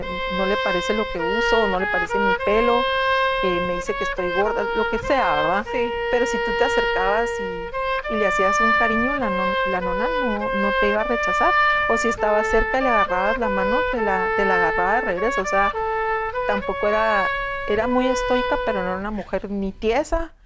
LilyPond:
\new Staff \with { instrumentName = "oboe" } { \time 4/4 \tempo 4 = 101 c''2 ais'4 gis'8 ais'8 | c''2~ c''8 cis''8 c''8 ais'8~ | ais'8 c''4 ais'2~ ais'8~ | ais'4 c''8 d''2 c''8~ |
c''8 b'4 c''4 d''4.~ | d''8 a'4 d''8 c''8 b'4 a'8~ | a'4. cis''8 d''8 a'4 b'8 | cis''2 b'2 | }